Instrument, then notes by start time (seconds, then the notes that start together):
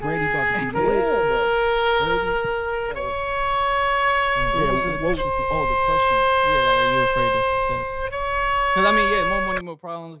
oboe
0.00 G#4
0.73 A#4
2.94 C#5
5.17 C5
8.11 C#5